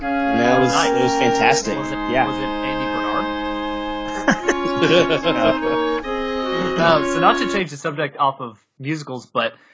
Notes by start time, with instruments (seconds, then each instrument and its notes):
0.00 bassoon C#4, clarinet C#4, oboe G#4, flute F5
0.42 bassoon B3
0.80 bassoon A#3, oboe A#4, flute G5
1.59 bassoon G#3, clarinet D#4, oboe C5, flute G#5
4.39 bassoon C#4, clarinet F4, oboe C#5
5.21 bassoon C4, clarinet D#4, oboe C5
5.60 bassoon A#3, oboe C#5
6.03 bassoon C4, clarinet G#4, oboe D#5
6.42 clarinet F#4
6.82 bassoon C#4, clarinet F4, oboe C#5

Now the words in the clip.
and that was Nice. it was fantastic. Was it? yeah. Was it Andy Bernard? No. Uh, so not to change the subject off of musicals, but